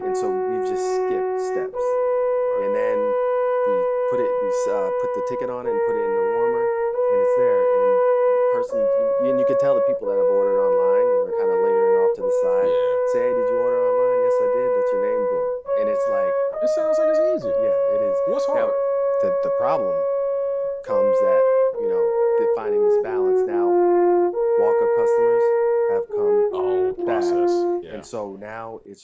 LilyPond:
\new Staff \with { instrumentName = "horn" } { \time 4/4 \tempo 4 = 69 fis'2 b'2~ | b'2~ b'8 ais'4. | b'2 cis''4. b'8~ | b'4 ais'4 b'2~ |
b'2 cis''4 dis''4 | cis''1 | c''4 ais'4 gis'8 fis'8 f'4 | ais'2 gis'8 fis'8 f'4 | }